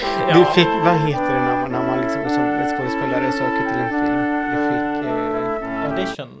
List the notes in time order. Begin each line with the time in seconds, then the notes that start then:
0.00 E4 G4 C5 G5
0.52 A3 E4 A5
1.08 B3 D4 D5 G5
1.68 C#4 E4 A4 E5
2.23 D4 F#5
2.78 C#4 E4 A5
3.08 D4
3.36 E4
3.64 G5
3.89 D4 F#5
4.50 D3
5.01 A3 E5
5.30 E4
5.58 A2 C#4 A4
5.89 G4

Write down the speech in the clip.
Ja. fick, vad heter det när man, när man liksom som skådespelare söker till en film? Ni fick... Eh, En audition.